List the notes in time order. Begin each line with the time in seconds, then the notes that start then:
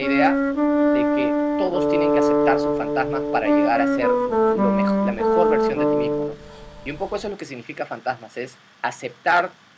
0.00 C#4
0.54 D4
1.72 D3
3.42 D4
3.71 C#4
3.99 B3
4.29 A3
4.56 G3
5.17 A3
5.73 D3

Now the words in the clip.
idea de que todos tienen que aceptar sus fantasmas para llegar a ser lo mejo- la mejor versión de ti mismo, ¿no? Y un poco eso es lo que significa Fantasmas, es aceptar